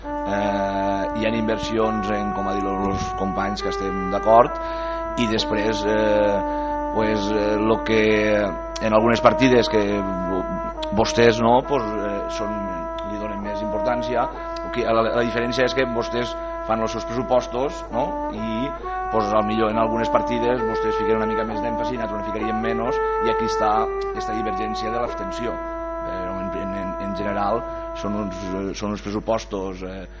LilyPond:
\new Staff \with { instrumentName = "trombone" } { \time 4/4 \tempo 4 = 67 d'2 fis'2 | g'4 e'4 d'2~ | d'4 e'4 dis'4 e'4 | dis'4 e'2 dis'4 |
e'1 | d'8 e'8 fis'4 d'4 a'4 | d'8 e'8 fis'16 g'16 a'4 g'8 fis'4 | e'1 | }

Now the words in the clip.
eh, hi ha inversions en, com ha dit els companys que estem d'acord i després eh, pues, eh, lo que en algunes partides que vostès no, pues, eh, són, li donen més importància la, la diferència és que vostès fan els seus pressupostos no? i pues, al millor en algunes partides vostès fiquen una mica més d'èmfasi nosaltres ficaríem menys i aquí està aquesta divergència de l'abstenció. En, en, en general són uns, són uns pressupostos eh,